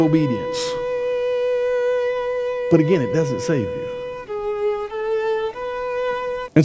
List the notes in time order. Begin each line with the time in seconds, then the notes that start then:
0.00 B4
4.27 G#4
4.90 A4
5.53 B4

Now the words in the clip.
obedience. But again, it doesn't save you. And